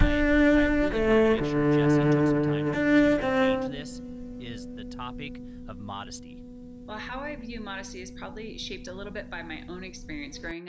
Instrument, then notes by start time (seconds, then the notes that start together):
cello
0.00 D4
0.92 A3
1.39 D3
2.73 D4
3.21 C4
3.66 B3